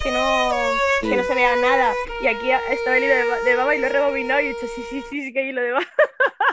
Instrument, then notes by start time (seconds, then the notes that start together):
violin
0.00 D#5
0.51 C#5
1.03 B4
2.07 A#4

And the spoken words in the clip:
Que no, que no Sí. se vea nada. Y aquí estaba el hilo de, de baba y lo he rebobinado y he dicho, sí, sí, sí, sí que hay hilo de baba.